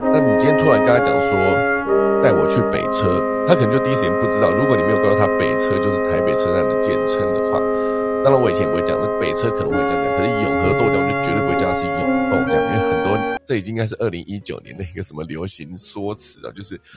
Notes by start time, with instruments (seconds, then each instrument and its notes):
0.00 tuba C4, trombone D#4, horn G#4, trumpet D#5
0.92 trombone C#4, tuba C#4, trumpet F5
1.84 tuba G3, horn A#4, trumpet D#5
2.73 tuba G#3, trombone C4, horn G#4
9.69 trombone C#4, tuba C#4, trumpet F5
10.63 tuba C#3
11.57 tuba C#4
12.02 tuba C4
12.47 tuba A#3, horn A#4, trumpet G5